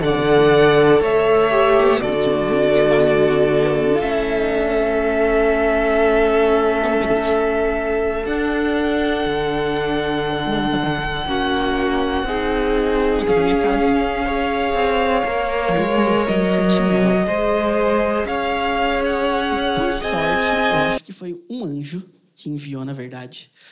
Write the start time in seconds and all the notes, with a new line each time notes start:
0.00 D3 A4 D5 F#5
1.00 A3 C#5 E5
1.50 G4
1.99 D3 F#4 A4 D5
4.00 A3 C#4 E5
8.25 D4 F#5
9.25 D3
11.26 A#3 C#4 F#4
12.23 C4 D#4 G#4
13.26 C#4 F5
14.25 G#4 C#5
14.73 C4
15.25 A#3 A#4
15.77 G#3
16.26 F#3 D#5
17.23 G#3 G#4 C5
18.24 C#4 C#5 F5
19.05 F#5
20.00 C4 D#5 G#5